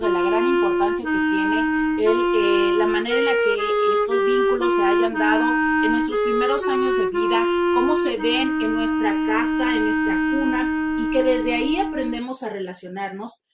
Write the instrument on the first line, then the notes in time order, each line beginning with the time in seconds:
clarinet
0.01 F4
1.02 D#4
2.03 F4
3.07 A#4
3.57 G#4
4.08 G4
4.59 F4
5.11 D#4
6.09 G#4
6.60 F#4
7.11 F4
8.16 D#4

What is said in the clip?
de la gran importancia que tiene el, eh, la manera en la que estos vínculos se hayan dado en nuestros primeros años de vida, cómo se ven en nuestra casa, en nuestra cuna, y que desde ahí aprendemos a relacionarnos.